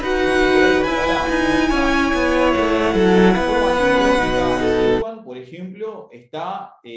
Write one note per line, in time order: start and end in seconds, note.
0.00 0.84 D#4
0.00 0.86 F#4
0.00 1.67 B4
0.00 0.83 F#5
0.83 1.26 E4
0.83 3.79 E4
0.83 2.50 G#5
1.29 1.70 D#4
1.69 2.12 C#4
1.69 2.94 C#5
2.13 2.55 B3
2.52 2.94 A3
2.52 5.02 F#5
2.94 3.36 F#3
2.94 3.34 A4
3.34 4.17 B3
3.34 4.59 B4
3.79 4.17 C#4
4.17 5.01 B2
4.17 5.01 D#4
4.60 5.02 A4